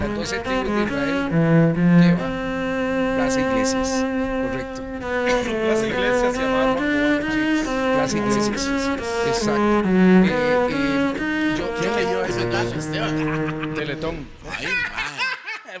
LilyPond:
\new Staff \with { instrumentName = "cello" } { \time 4/4 \tempo 4 = 137 gis8 ais8 c'8 gis8 cis'4 e4 | f4 c'2.~ | c'2.~ c'8 b8~ | b8 a4 b4 c'4 d'8~ |
d'8 dis'4 c'4 gis4 cis'8~ | cis'8 ais4 gis4 fis4 b8~ | b8 cis'4 dis'4 ais4. | ais,4 dis2. | }